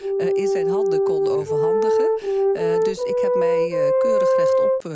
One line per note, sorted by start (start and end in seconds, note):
0.00 1.46 G4
1.46 2.20 A4
2.22 2.57 G4
2.57 2.94 A4
2.97 3.70 B4
3.70 4.80 C5